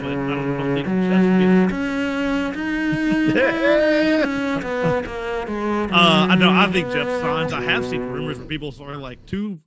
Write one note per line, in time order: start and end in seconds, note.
0.00 0.83 C#3
0.86 1.69 F#3
1.70 2.53 C#4
2.54 3.37 D#4
3.40 3.79 E4
3.79 4.19 D#4
4.19 4.61 C#4
4.61 5.03 B3
5.06 5.47 A#3
5.47 5.88 G#3
5.89 6.72 F#3
6.72 7.53 B3
7.53 8.36 B2